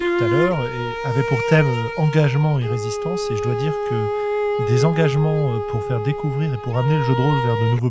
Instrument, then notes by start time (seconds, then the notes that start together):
violin
0.00 F4
0.51 A#4
2.61 G#4
6.73 A#4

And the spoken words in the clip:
tout à l'heure avait pour thème engagement et résistance et je dois dire que des engagements euh, pour faire découvrir et pour amener le jeu de rôle vers de nouveaux